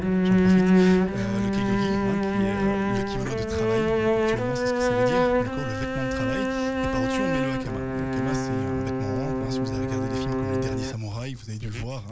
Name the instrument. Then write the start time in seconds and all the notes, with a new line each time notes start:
cello
0.00 F#3
1.07 G3
3.28 A3
4.37 B3
5.45 C4
7.66 C3